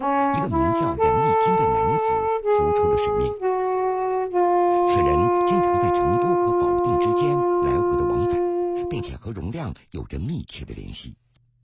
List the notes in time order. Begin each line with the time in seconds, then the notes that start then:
0.00 C#4
0.48 E4
0.97 A4
2.41 G#4
3.37 F#4
4.28 F4